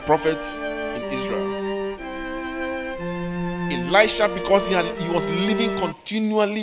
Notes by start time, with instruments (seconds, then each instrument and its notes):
0.00 cello A#3, viola D4, violin D5 G5
0.52 cello A3
1.00 cello G3, viola G4, violin A#5
1.97 cello C4, viola E4, violin C5 G5
2.97 cello F3, viola F4, violin A5
3.94 cello A#3, violin A#4 D5
4.48 cello A3
4.94 cello G3, viola G4, violin E5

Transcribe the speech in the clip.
prophet in Israel. Elisha, because he, had, he was living continually,